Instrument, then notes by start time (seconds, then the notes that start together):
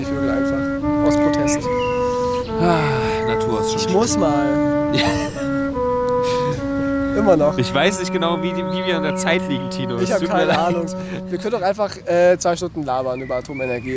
bassoon
0.00 C#4
0.80 D4
1.61 B3
2.46 A3
4.06 D4
5.34 C#4
5.72 B3
6.55 C#4
7.39 F#3